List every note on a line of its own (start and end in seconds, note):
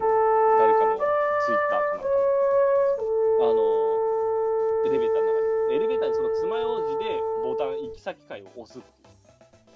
0.00 0.99 A4
0.99 1.99 D5
2.01 2.98 C#5
2.98 7.98 A4